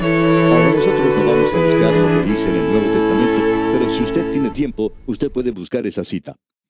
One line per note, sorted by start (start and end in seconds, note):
0.00 0.75 E3
0.00 0.76 E4
0.00 1.51 A4
0.00 0.74 C#5
0.74 1.52 D3
0.74 1.51 F#4
0.74 2.24 B4
1.51 2.27 E3
1.51 1.88 E4
1.51 2.26 G#4
1.88 2.25 D4
2.26 4.52 A2
2.26 4.52 C#4
2.26 4.51 E4
2.26 4.53 A4